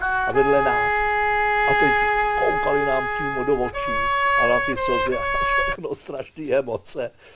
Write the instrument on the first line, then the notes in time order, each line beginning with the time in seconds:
oboe
0.00 F#4
0.33 G#4
3.73 C#5
4.75 C5
5.11 C#5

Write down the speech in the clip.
a vedle nás. A teď koukali nám přímo do očí a na ty slzy a na všechno strašné emoce.